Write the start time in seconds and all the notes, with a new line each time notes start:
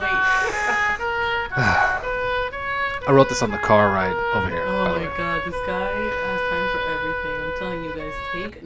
0.00 F#4
0.51 G#4
0.98 A#4
1.50 F#4
2.02 B4
2.51 C#5
3.01 B4
3.49 G#4
4.00 A#4
4.50 B4
5.02 C#5
5.51 B4
7.98 C#5